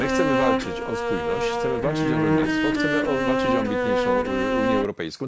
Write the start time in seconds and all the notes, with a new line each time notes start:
0.00 C4
0.61 A#3
1.84 D#3
2.45 D#4
2.75 D4
3.05 C4
3.65 B3
4.25 C4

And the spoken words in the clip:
My chcemy walczyć o spójność, chcemy walczyć o rolnictwo, chcemy walczyć o ambitniejszą y, Unię Europejską.